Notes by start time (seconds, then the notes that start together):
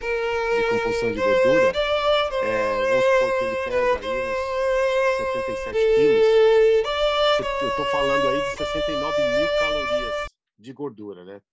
0.01 A#4
1.16 C5
1.73 D5
2.30 C5
3.69 B4
4.02 C5
5.72 A4
6.84 D5
7.42 C#5
8.57 D5